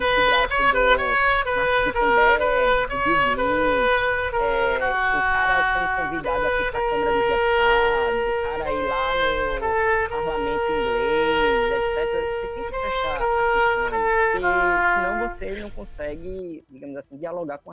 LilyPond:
\new Staff \with { instrumentName = "oboe" } { \time 4/4 \tempo 4 = 125 b'4 cis''8 b'8 cis''4 b'4 | ais'4 b'4 cis''4 b'4~ | b'4 ais'4 fis'2~ | fis'4 b'4 ais'2~ |
ais'2 c''2 | a'4 ais'2.~ | ais'2~ ais'8 c''4 ais'8~ | ais'4 a'4 f'2 | }